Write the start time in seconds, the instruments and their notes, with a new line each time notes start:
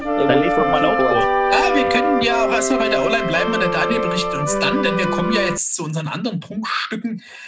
0.00 bassoon D4, clarinet A4, oboe D5, flute F5
0.59 bassoon C4
1.13 bassoon B3, clarinet G4, flute G5
1.68 flute F5
2.26 bassoon C4, oboe C5, flute E5
3.34 bassoon F3, clarinet A4, flute D5
4.45 bassoon G3, clarinet G4, oboe B4
5.02 clarinet F4